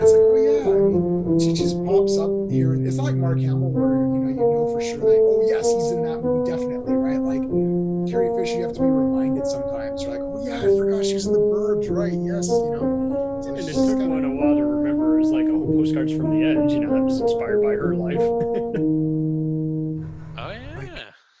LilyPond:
\new Staff \with { instrumentName = "tuba" } { \time 4/4 \tempo 4 = 96 a4 g8 f8 e8 f8 g4 | c2 c'4 ais4 | a4 ais4 b4 c'4 | f4 ais4 c'4 cis'4~ |
cis'4 g4 gis4 f4 | ais8 c'8 cis'4 c'4 d'4 | dis'4 dis4 dis'8 d'8 c'8 ais8 | gis8 f8 ais4 dis2 | }